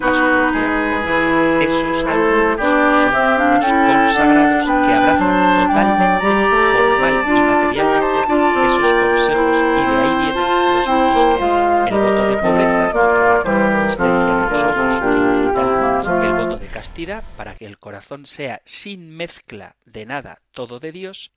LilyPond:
<<
  \new Staff \with { instrumentName = "flute" } { \time 4/4 \tempo 4 = 116 b'1 | c''4 d''4 e''8 f''8 g''4 | fis''4 g''4 a''4 g''4 | ais''2 a''4 g''8 a''8~ |
a''4 g''2. | a''4 g''4 f''4 dis''4~ | dis''4 d''4 c''8 ais'8 a'4 | ais'8 a'8 g'2 f'4 | }
  \new Staff \with { instrumentName = "oboe" } { \time 4/4 fis'4 gis'2. | a'4 g'2 a'4~ | a'4 b'4 c''4 d''4~ | d''2. ais'8 c''8 |
d''2 c''2~ | c''2. ais'4 | a'4 f'4 g'4 f'4~ | f'2 e'4 f'4 | }
  \new Staff \with { instrumentName = "clarinet" } { \time 4/4 dis'2 e'2~ | e'4 d'4 c'8 d'8 e'4 | d'1 | g'2 f'4 g'4 |
f'2 e'2 | f'4 e'4 f'4 g'4 | c'4 ais4 g4 c'4 | ais8 c'8 d'4 c'8 ais8 a4 | }
  \new Staff \with { instrumentName = "bassoon" } { \time 4/4 b4 gis4 e2 | a4 b4 c'4 cis'4 | d'4 b4 fis4 g8 fis8 | g8 a8 ais8 c'8 d'4 dis'4 |
d'8 c'8 ais2 c'4 | f'4 c'8 ais8 gis4 g4 | f4 ais4 e4 f4 | d8 c8 ais,4 c4 f4 | }
>>